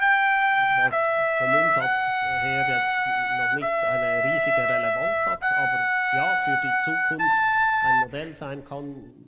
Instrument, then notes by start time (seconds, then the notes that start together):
trumpet
0.00 G5
0.91 E5
1.80 F#5
3.61 E5
5.41 F#5
7.18 A5